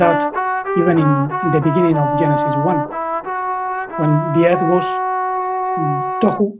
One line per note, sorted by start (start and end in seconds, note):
0.00 0.32 D4
0.34 0.65 F#4
0.65 0.97 G4
0.97 1.29 C#4
1.30 1.62 F#4
1.62 1.92 E4
1.92 2.89 D4
2.91 3.24 E4
3.24 3.89 F#4
3.89 4.51 E4
4.51 6.41 F#4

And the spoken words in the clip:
that even in, in the beginning of Genesis 1, when the earth was mm, tohu